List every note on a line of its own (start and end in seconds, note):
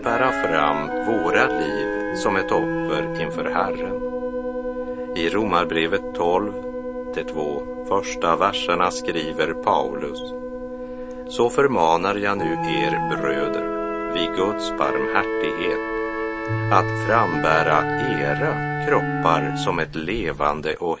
0.00 0.82 C#4
0.00 0.85 C#4
0.00 0.86 G#4
0.00 0.84 E5
0.84 1.26 B3
0.84 2.51 D#4
0.84 14.83 B4
0.84 1.66 F#5
1.26 1.67 A3
1.67 2.08 G#3
1.67 3.31 G#5
2.09 2.50 F#3
2.50 3.32 E3
2.50 3.30 E4
3.30 12.37 B3
3.30 12.34 D#4
3.30 12.35 F#5
12.35 13.18 E3
12.35 17.29 E4
12.35 13.14 G#5
13.14 14.81 G#3
13.14 14.79 E5
14.81 16.45 A3
14.81 19.76 A4
14.81 17.29 C#5
16.47 17.26 A2
17.26 19.73 D3
17.26 18.93 D4
17.26 19.77 F#5
18.93 19.75 C#4